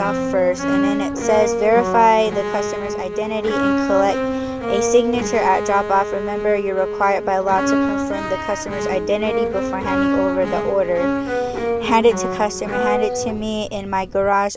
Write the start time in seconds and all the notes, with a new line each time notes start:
0.00 C4
0.58 C#4
1.21 A#3
1.73 F#3
2.31 G#3
3.50 C#4
4.08 C4
4.61 A#3
5.19 G#3
7.55 C#4
8.10 D#4
8.68 G#3
9.25 A#3
9.52 C4
9.84 C#4
10.43 G#3
10.97 C#4
11.26 B3
11.58 A#3
11.83 G#3
12.10 F#3
12.71 B3